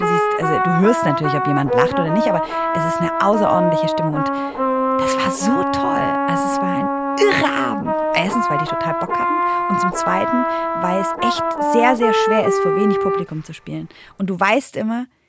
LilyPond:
\new Staff \with { instrumentName = "trombone" } { \time 4/4 \tempo 4 = 145 gis'4 fis'4 e'4 fis'4 | b8 cis'8 dis'4 e'2 | dis'2 cis'4 c'4~ | c'4 cis'2.~ |
cis'2. dis'4 | f'4 e'4 f'2 | e'2. f'8 e'8 | d'4 a'4 g'2 | }